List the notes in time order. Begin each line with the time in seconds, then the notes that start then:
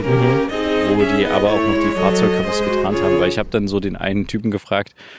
0.00 A#3 C#4 G4 A#4
0.48 C4 D#4 G#4 D#5
0.98 C#4 E5
1.21 B3 D#4 D#5
1.47 A3 E4 C#5
1.73 G#3
1.95 F#3 A4 D#5
2.43 G#3 G#4 C5
2.66 F#4
2.88 C#3 F4 G#4 C#5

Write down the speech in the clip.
mhm. wo die aber auch noch die Fahrzeugkarosse getarnt haben, weil ich habe dann so den einen Typen gefragt,